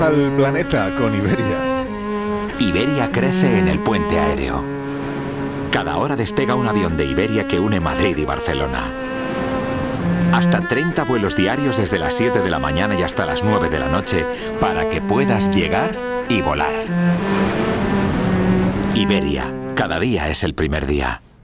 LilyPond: \new Staff \with { instrumentName = "cello" } { \time 4/4 \tempo 4 = 96 cis4 cis'4 c'4 gis4 | cis'4 fis4 gis4 cis4~ | cis2 gis4 cis'4~ | cis'8 c'8 ais4 c'2 |
f4 f'8 e'8 d'8 c'8 b4 | c'4 b4 c'8 b8 a4 | g4 a8 b8 c'8 a8 f8 g8 | a8 g8 fis4 g4 c4 | }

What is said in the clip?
al planeta con Iberia. Iberia crece en el puente aéreo. Cada hora despega un avión de Iberia que une Madrid y Barcelona. Hasta 30 vuelos diarios desde las 7 de la mañana y hasta las 9 de la noche para que puedas llegar y volar. Iberia, cada día es el primer día.